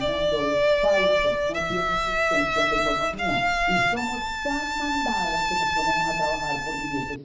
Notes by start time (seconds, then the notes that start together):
0.00 D5
1.53 E5
3.18 F5
3.96 A5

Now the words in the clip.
mundo es falso, no tiene sustento en la economía. Y somos tan mandados que nos ponemos a trabajar por billetes